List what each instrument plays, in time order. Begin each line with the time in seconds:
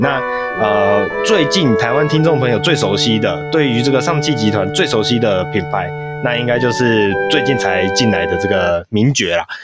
0.00 tuba B3, trombone F#4, horn B4, trumpet D5
0.54 tuba F#3, horn A4
1.09 tuba G#3, trombone E4, horn B4
1.61 tuba A3, horn A4, trumpet C#5
2.16 tuba D3, trombone D4, trumpet F#5
6.52 tuba F#3, trumpet A5
7.09 tuba G3, horn B4, trumpet G5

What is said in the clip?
那呃，最近台湾听众朋友最熟悉的，对于这个上汽集团最熟悉的品牌，那应该就是最近才进来的这个名爵啦。